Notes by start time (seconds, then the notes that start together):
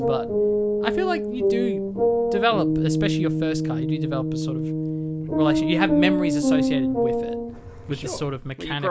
0.00 A#3
0.28 G#3
1.39 G3
1.97 A#3
2.51 D#3
5.31 D#4
5.88 D4
6.42 C4
6.94 A#3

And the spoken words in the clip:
But I feel like you do develop, especially your first car, you do develop a sort of relation. You have memories associated with it, with this Sure. sort of Well, mechanical.